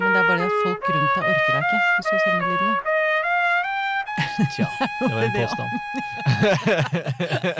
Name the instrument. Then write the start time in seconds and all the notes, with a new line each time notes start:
trumpet
0.00 A#4
0.39 G#4
0.81 C#5
1.20 D#5
1.60 F5
2.04 D#5
2.40 C#5
2.84 D#5
3.23 F5
3.63 G5
4.06 G#5